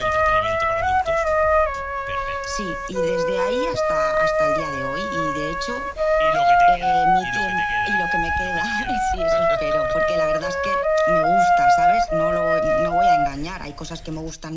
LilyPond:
\new Staff \with { instrumentName = "flute" } { \time 4/4 \tempo 4 = 144 dis''4 e''4 fis''8 e''8 dis''4 | cis''2. b'4~ | b'4 dis''2 cis''4~ | cis''2~ cis''16 dis''4 f''8.~ |
f''16 fis''4 gis''2~ gis''8.~ | gis''4~ gis''16 fis''8. e''4 dis''4~ | dis''4 cis''4 dis''4 f''4~ | f''4 dis''2 f''4 | }